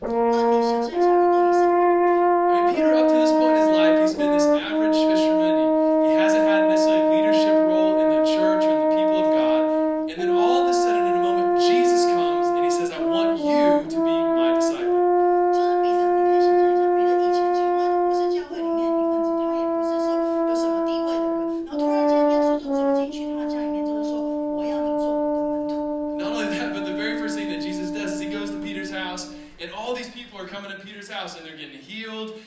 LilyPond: \new Staff \with { instrumentName = "horn" } { \time 4/4 \tempo 4 = 65 ais4 f'2 dis'4~ | dis'8 d'8 dis'2.~ | dis'2. f'4~ | f'2 e'8 d'8 e'4 |
f'1 | e'2.~ e'8 d'8~ | d'8 cis'8 d'2.~ | d'1 | }